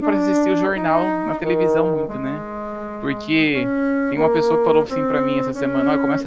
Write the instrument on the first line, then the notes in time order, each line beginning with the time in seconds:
bassoon
0.00 D4
0.75 D#4
1.41 D#3
2.08 G#3
3.52 C#4
4.16 A#3
4.89 C4
5.53 C#4